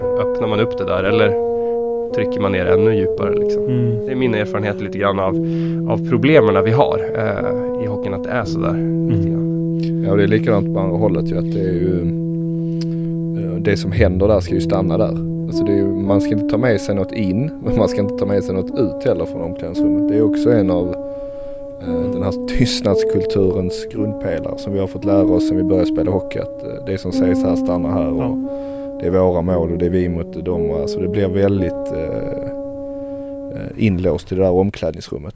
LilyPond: \new Staff \with { instrumentName = "tuba" } { \time 4/4 \tempo 4 = 57 b4 ais4 b8 a8 gis4 | fis4 e4 a4 b4 | e1~ | e4~ e16 e,8 e4 e'8 d'8 cis'16~ |
cis'8. b4 cis'4 d'4 cis'16~ | cis'8. b4 a4 cis'4 dis'16~ | dis'8. cis'4 c'4~ c'16 cis'4 | fis4 gis4 cis'2 | }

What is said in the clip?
öppnar man upp det där eller trycker man ner ännu djupare liksom. Mm. Det är min erfarenhet lite grann av, av problemen vi har eh, i hockeyn att det är sådär. Mm. Lite grann. Ja, och det är likadant på andra hållet ju att det är ju eh, det som händer där ska ju stanna där. Alltså det är ju, man ska inte ta med sig något in, men man ska inte ta med sig något ut heller från omklädningsrummet. Det är också en av Mm. den här tystnadskulturens grundpelare som vi har fått lära oss sen vi började spela hockey. Att eh, det som sägs här stannar här och Ja. det är våra mål och det är vi mot dem. Alltså det blir väldigt eh, eh, inlåst i det där omklädningsrummet.